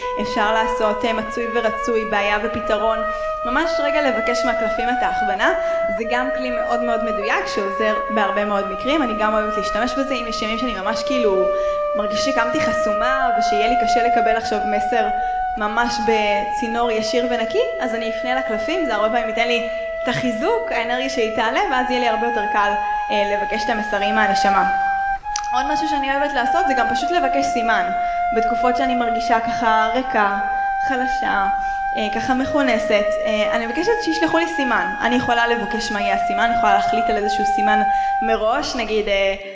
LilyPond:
\new Staff \with { instrumentName = "flute" } { \time 4/4 \tempo 4 = 50 b'4 cis''4 dis''4 e''4 | fis''8 e''8 dis''4 cis''4 dis''4~ | dis''4 d''4 dis''4 f''4 | fis''4 gis''4 e''2~ |
e''2 gis''2 | g''4 gis''4 g''8 f''4.~ | f''4 g''2 dis''4 | gis''2 f''4 g''4 | }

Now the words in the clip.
אפשר לעשות אה, מצוי ורצוי, בעיה ופתרון, ממש רגע לבקש מהקלפים את ההכוונה, זה גם כלי מאוד מאוד מדויק שעוזר בהרבה מאוד מקרים, אני גם אוהבת להשתמש בזה, אם יש ימים שאני ממש כאילו מרגישה שקמתי חסומה ושיהיה לי קשה לקבל עכשיו מסר ממש בצינור ישיר ונקי, אז אני אפנה לקלפים, זה הרבה פעמים ייתן לי את החיזוק, האנרגיה שהיא תעלה, ואז יהיה לי הרבה יותר קל אה, לבקש את המסרים מהנשמה. עוד משהו שאני אוהבת לעשות זה גם פשוט לבקש סימן. בתקופות שאני מרגישה ככה ריקה, חלשה, אה, ככה מכונסת, אה, אני מבקשת שישלחו לי סימן. אני יכולה לבקש מה יהיה הסימן, אני יכולה להחליט על איזשהו סימן מראש, נגיד אה,